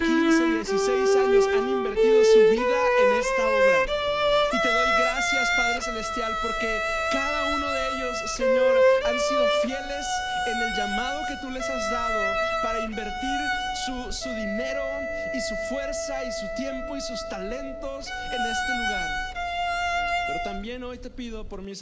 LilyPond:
\new Staff \with { instrumentName = "violin" } { \time 4/4 \tempo 4 = 93 e'4 g'2 a'4 | b'4 c''4 d''4 e''4 | f''4 e''2.~ | e''4 c''4 d''4 fis''4~ |
fis''2 e''2 | fis''2 e''2~ | e''1 | fis''2 f''2 | }